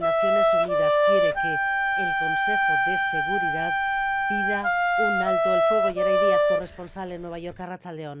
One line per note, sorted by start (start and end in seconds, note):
0.00 0.66 E5
0.67 1.33 D5
1.34 4.62 G5
4.62 5.24 F5
5.24 5.90 E5
5.95 6.61 D5